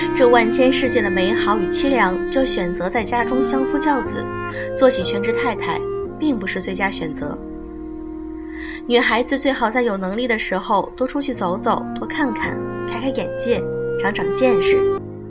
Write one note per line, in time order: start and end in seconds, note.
0.00 3.15 F4
3.17 3.95 G4
3.95 14.20 F4
14.20 14.98 G4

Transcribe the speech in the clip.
这万千世界的美好与凄凉，就选择在家中相夫教子，做起全职太太，并不是最佳选择。女孩子最好在有能力的时候多出去走走，多看看，开开眼界，长长见识；